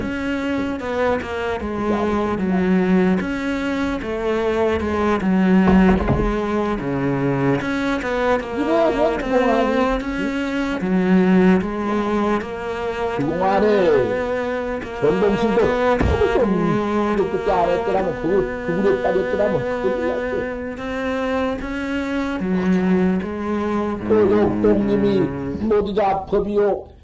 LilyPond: \new Staff \with { instrumentName = "cello" } { \time 4/4 \tempo 4 = 75 cis'4 b8 ais8 gis4 fis4 | cis'4 a4 gis8 fis4 gis8~ | gis8 cis4 cis'8 b8 ais4 c'8~ | c'8 cis'4 fis4 gis4 ais8~ |
ais8 b2 ais4 b8 | ais8 gis4 ais4 b4.~ | b2 c'4 cis'4 | fis4 gis4 gis,4 cis4 | }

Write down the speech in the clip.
밑에 조수 그때 안 했었는가? 그러한 공안이 그참 기가 막힌 공안이다. 그 공안에 견봉심도 거기서 그거 그때 안 했더라면 그거 그 굴에 빠졌더라면 큰일 났지. 그저 그 욕동님이 모두 다 법이요.